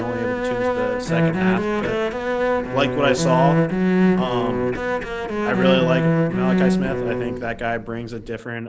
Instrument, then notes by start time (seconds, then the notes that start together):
cello
0.00 B3
1.07 E3
1.34 F#3
1.56 G#3
1.86 A3
2.11 B3
2.65 B2
3.17 E3
3.70 F#3
4.21 B2
4.75 B3
5.03 A#3
5.29 G#3
5.54 F#3
5.78 E3
6.32 F#3
6.88 B2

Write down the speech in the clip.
only able to tune to the second half, but like what I saw, um, I really like Malachi Smith. I think that guy brings a different,